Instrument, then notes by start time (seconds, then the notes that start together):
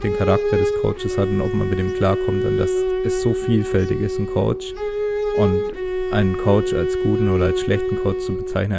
viola
0.00 G#4
0.96 F#4
4.76 G#4
5.74 F#4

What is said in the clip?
den Charakter des Coaches hat und ob man mit dem klarkommt, dann dass es so vielfältig ist, ein Coach. Und einen Coach als guten oder als schlechten Coach zu bezeichnen